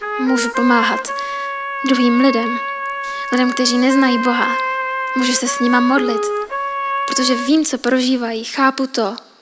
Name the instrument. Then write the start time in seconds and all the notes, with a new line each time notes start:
trumpet
0.00 G#4
0.27 A#4
0.54 C5
1.06 C#5
3.88 C5
5.45 C#5
5.96 G#4
6.49 C#5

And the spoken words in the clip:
můžu pomáhat druhým lidem, lidem, kteří neznají Boha. Můžu se s nima modlit, protože vím, co prožívají, chápu to,